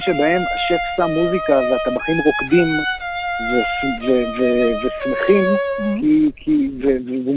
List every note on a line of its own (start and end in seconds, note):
0.00 0.99 F5
0.99 1.99 D#5
1.99 2.49 G#5
2.50 3.00 F#5
3.00 4.00 F5
4.00 5.00 D#5
5.00 6.00 C#5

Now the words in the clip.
שבהם השף שם מוזיקה והטבחים רוקדים. ושמחים, mm-hmm. כי... כי... והוא